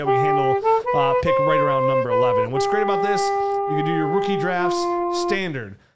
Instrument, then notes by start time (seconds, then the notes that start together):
saxophone
0.04 G4
0.61 A4
0.84 B4
1.24 C5
2.07 B4
2.50 G4
4.54 F4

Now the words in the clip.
how we can handle uh, pick right around number 11. And what's great about this, you can do your rookie drafts standard.